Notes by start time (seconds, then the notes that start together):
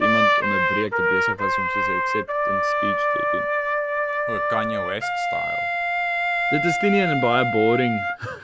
0.00 D5
0.42 C5
0.91 A#4
1.38 C5
2.27 D5
5.00 F5